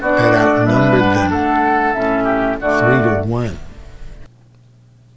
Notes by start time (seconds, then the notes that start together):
0.00 B3 D4 F#4 D5
0.33 A3
0.64 G3 B4 E5
0.98 F#5
1.14 G5
1.30 A3 A4 F#5
1.93 A2 C#4 E5
2.23 G4
2.61 D3 A3 F#4 D5